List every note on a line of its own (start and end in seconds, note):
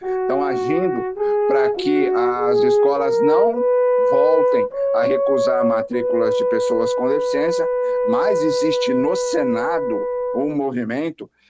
0.01 1.16 F#4
1.16 1.74 G#4
1.76 2.35 F#4
2.35 2.94 G#4
2.95 3.52 A#4
3.52 4.70 B4
4.71 5.88 C#5
5.91 10.59 B4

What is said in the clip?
estão agindo para que as escolas não voltem a recusar matrículas de pessoas com deficiência, mas existe no Senado um movimento